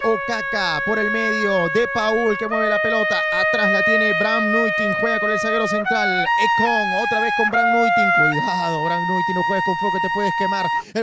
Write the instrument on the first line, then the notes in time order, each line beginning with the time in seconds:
trumpet
0.00 C#5
2.50 D#5
5.84 F#5
6.25 A#5
6.66 G#5
7.52 F5
8.32 A#5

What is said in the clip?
Okaka por el medio. De Paul que mueve la pelota. Atrás la tiene Bram Nuiting. Juega con el zaguero central. Econ. Otra vez con Bram Nuiting. Cuidado, Bram Nuiting. No juegues con fuego que te puedes quemar. El